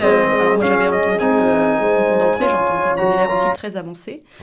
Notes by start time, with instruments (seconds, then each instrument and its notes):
0.00 tuba G#3, trombone C4, horn G#4, trumpet D#5
0.59 trombone C#4, tuba C#4, trumpet F5
0.91 trumpet D#5
1.18 tuba C4, trombone D#4, trumpet G#5
1.78 tuba G#3, horn C5
2.39 tuba C#4, trombone F4, horn C#5
2.96 tuba F#3, trombone F#4, trumpet A#5
3.28 trombone F4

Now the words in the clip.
euh, alors, moi, j'avais entendu euh, au concours d'entrée, j'entendais des élèves aussi très avancés.